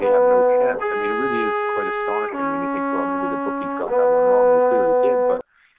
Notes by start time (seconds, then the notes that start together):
0.00 B3
0.80 G#4
2.32 C#4
3.89 B3